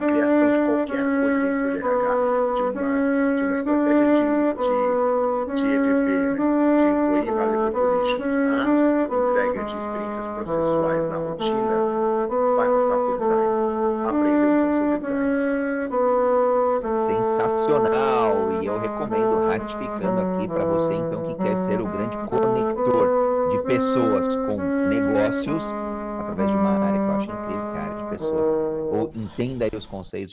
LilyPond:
\new Staff \with { instrumentName = "bassoon" } { \time 4/4 \tempo 4 = 66 d'4 cis'4 b4 cis'4 | d'4 b4 cis'4 d'4 | a8 b8 cis'8 d'8 b8 gis4 e8~ | e8 a4 b4 a4 d'8~ |
d'8 cis'4 b4 a4.~ | a8 gis8 a8 gis8 fis8 e4 fis8 | gis8 a8 b4 c'4 cis'4 | gis4 g4 gis4 dis4 | }